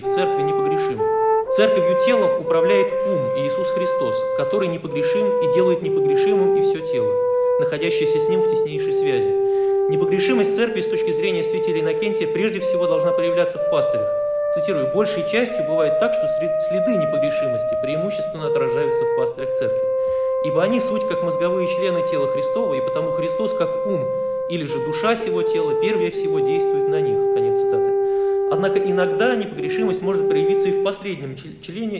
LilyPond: \new Staff \with { instrumentName = "horn" } { \time 4/4 \tempo 4 = 62 g'4 a'8 c''4 b'8 c''4~ | c''4 b'4 g'4 b'4 | a'4 g'2 a'4~ | a'4 c''4 d''2 |
dis''2. ais'4 | c''1~ | c''4. ais'8 a'4 g'4~ | g'2~ g'8 fis'8 g'4 | }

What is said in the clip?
в церкви, непогрешим. Церковью телом управляет ум Иисус Христос, который непогрешим и делает непогрешимым и все тело, находящееся с ним в теснейшей связи. Непогрешимость церкви с точки зрения святителя Иннокентия прежде всего должна проявляться в пастырях. Цитирую, «большей частью бывает так, что следы непогрешимости преимущественно отражаются в пастырях церкви. Ибо они суть как мозговые члены тела Христова, и потому Христос как ум, или же душа сего тела, первее всего действует на них. Конец цитаты. Однако иногда непогрешимость может проявиться и в последнем члене,